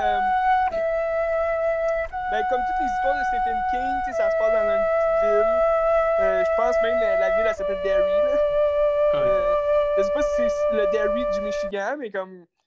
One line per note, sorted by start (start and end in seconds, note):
0.00 0.69 F#5
0.70 2.08 E5
2.10 4.11 F#5
4.11 7.55 E5
7.56 11.70 D5